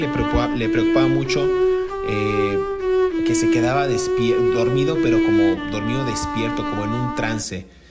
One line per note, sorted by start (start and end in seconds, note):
0.00 0.59 D4
0.61 1.23 E4
1.25 1.87 F#4
1.89 2.80 G4
2.80 3.11 F#4
3.11 3.71 E4
3.71 4.95 F#4
4.95 5.56 E4
5.56 7.41 D4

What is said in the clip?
le preocupaba, le preocupaba mucho eh, que se quedaba dormido, pero como dormido despierto, como en un trance.